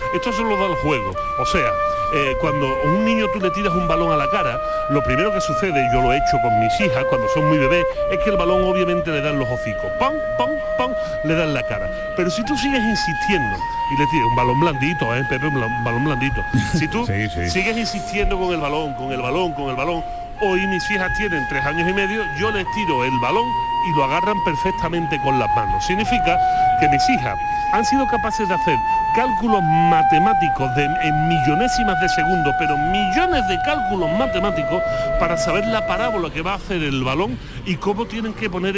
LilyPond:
\new Staff \with { instrumentName = "flute" } { \time 4/4 \tempo 4 = 53 c''4 d''4 c''4 d''4 | dis''4 f''4 c''4 d''4 | dis''2. gis''4 | ais''4 gis''2 f''4~ |
f''2 gis''2 | ais''2 gis''4 fis''4 | gis''4 a''4 g''4 fis''4~ | fis''2 e''2 | }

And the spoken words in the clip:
Esto se lo da el juego. O sea, eh, cuando a un niño tú le tiras un balón a la cara, lo primero que sucede, yo lo he hecho con mis hijas cuando son muy bebés, es que el balón obviamente le dan los hocicos. ¡Pam, pam, pam! Le dan la cara. Pero si tú sigues insistiendo y le tiras un balón blandito, ¿eh, Pepe? Un balón blandito. Si tú Sí, sí. sigues insistiendo con el balón, con el balón, con el balón, Hoy mis hijas tienen tres años y medio, yo les tiro el balón y lo agarran perfectamente con las manos. Significa que mis hijas han sido capaces de hacer cálculos matemáticos de, en millonésimas de segundos, pero millones de cálculos matemáticos para saber la parábola que va a hacer el balón y cómo tienen que poner